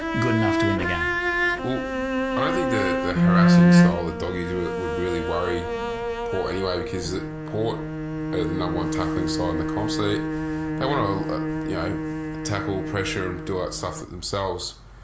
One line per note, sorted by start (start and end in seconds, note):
0.00 0.78 E4
0.83 1.58 F4
1.58 3.14 C4
3.14 3.91 F3
3.91 7.03 A#3
7.04 14.02 D#3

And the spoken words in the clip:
good enough to win the game? Well, I don't think the, the harassing style of doggies would, would really worry Port anyway because Port are the number one tackling side in the comp, so they, they want to uh, you know tackle, pressure, and do that stuff themselves.